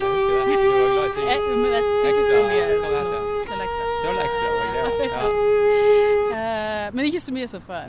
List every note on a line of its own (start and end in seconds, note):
0.00 1.15 G4
1.15 3.46 G#4
3.46 5.19 A#4
5.19 6.34 G#4